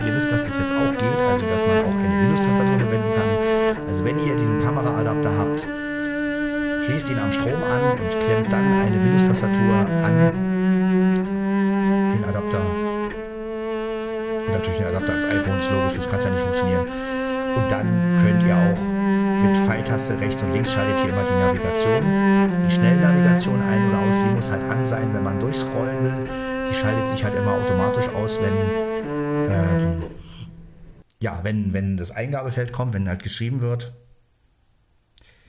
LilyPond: \new Staff \with { instrumentName = "cello" } { \time 4/4 \tempo 4 = 64 d'8 cis'8 b8 a8 g4 a4 | d2 d'4. cis'8 | b8 a8 g8 fis8 g8 e8 fis4 | g4 gis4 a2 |
d'8 c'8 b4 c'4 f4 | g4 c4 c'8 b8 a8 g8 | f4 g4 c2 | c'4 b4 a4 d8 e8 | }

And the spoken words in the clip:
ihr wisst, dass das jetzt auch geht, also dass man auch eine Windows-Tastatur verwenden kann. Also wenn ihr diesen Kameraadapter habt, schließt ihn am Strom an und klemmt dann eine Windows-Tastatur an den Adapter und natürlich den Adapter ans iPhone, ist logisch, sonst kann es ja nicht funktionieren. Und dann könnt ihr auch mit Pfeiltaste rechts und links schaltet ihr immer die Navigation, die Schnellnavigation ein oder aus. Die muss halt an sein, wenn man durchscrollen will. Die schaltet sich halt immer automatisch aus, wenn, ähm, ja, wenn, wenn das Eingabefeld kommt, wenn halt geschrieben wird.